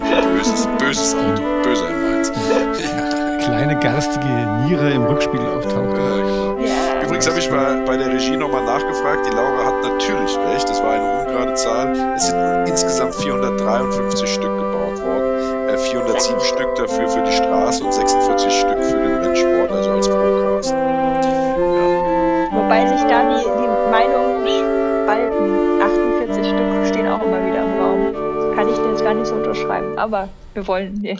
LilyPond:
<<
  \new Staff \with { instrumentName = "flute" } { \time 4/4 \tempo 4 = 64 a'4 e''2 fis''4~ | fis''4 d''4 b'4 e''4~ | e''4 g''2 f''4 | e''8 f''16 g''16 f''8 e''8 d''2 |
e''2 f''4 g''8 f''8 | e''4 d''4 g''4 a''4 | g''4 f''4 e''4 d''4 | e''2 d''2 | }
  \new Staff \with { instrumentName = "horn" } { \time 4/4 e'4 a'2.~ | a'4 fis'4 g'2~ | g'1~ | g'4 a'4 b'2 |
c''2. g'4~ | g'8 c''8 b'4 c''2 | b'8 cis''8 d''4 a'2 | ais'4 a'8 g'8 fis'2 | }
  \new Staff \with { instrumentName = "viola" } { \time 4/4 cis'8 b8 cis'8 d'8 e'8 cis'8 d'4~ | d'2. c'4~ | c'4 d'2. | c'2 g'2~ |
g'2 c'4 d'4 | e'8 f'8 g'4 c'4 f'8 e'8 | d'4 g'2 f'4 | d'4 cis'4 a2 | }
  \new Staff \with { instrumentName = "bassoon" } { \time 4/4 a8 gis8 a8 b8 cis'8 a8 d'4~ | d'4 d4 g4 c'4~ | c'4 b2. | c'4 f4 g2 |
c'4 b4 a4 b4 | c'4 g4 e4 f4 | g8 a8 b4 cis'4 d'4 | g4 a4 d2 | }
>>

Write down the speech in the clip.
Böses, böses Auto, böse M1. ja. Kleine garstige Niere im Rückspiegel auftaucht. Ja, genau. Yeah. Übrigens habe ich bei, bei der Regie nochmal nachgefragt. Die Laura hat natürlich recht. Es war eine ungerade Zahl. Es sind insgesamt 453 Stück gebaut worden. Äh, 407 Stück dafür für die Straße und 46 Stück für den Rennsport, also als Procast. Ne? Ja. Wobei sich da die, die Meinungen spalten. 48 Stück stehen auch immer wieder im Raum. Kann ich dir jetzt gar nicht so unterschreiben, aber wir wollen